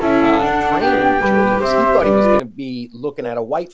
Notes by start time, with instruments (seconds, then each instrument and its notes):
0.00 double bass C#4, viola E4, flute A4 E5
0.39 viola D4, double bass D4, flute F#5
0.80 double bass B3, flute G4 G5
1.19 double bass G3, viola G4, flute B4
1.60 double bass C4, flute C5 E5
2.01 double bass G3, flute B4 D5
2.23 viola F4